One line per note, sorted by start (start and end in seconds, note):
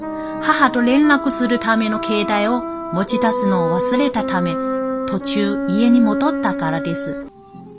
0.00 1.01 D#4
1.01 3.08 E4
3.08 4.11 B3
4.14 5.18 C4
5.18 7.25 C#4